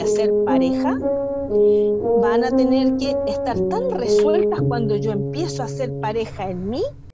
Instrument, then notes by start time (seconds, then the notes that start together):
tuba
0.00 G#3
0.47 C4
1.00 C#4
1.48 G#3
2.02 A#3
2.50 C4
3.02 C#4
3.53 F#3
4.04 G#3
4.58 C#3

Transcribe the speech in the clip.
a ser pareja, van a tener que estar tan resueltas cuando yo empiezo a ser pareja en mí